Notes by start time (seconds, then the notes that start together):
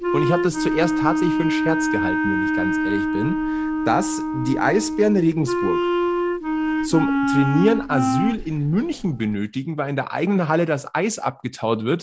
0.00 F4
0.49 D#4
5.45 F4
6.40 D#4
6.88 C#4
7.87 C4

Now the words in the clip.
Und ich habe das zuerst tatsächlich für einen Scherz gehalten, wenn ich ganz ehrlich bin, dass die Eisbären Regensburg zum Trainieren Asyl in München benötigen, weil in der eigenen Halle das Eis abgetaut wird